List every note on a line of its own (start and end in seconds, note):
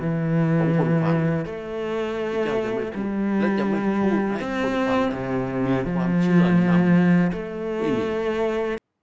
0.00 1.45 E3
1.45 2.91 A3
2.94 4.39 G3
4.39 5.11 C4
5.11 5.84 C3
5.85 7.31 F3
7.32 8.78 A3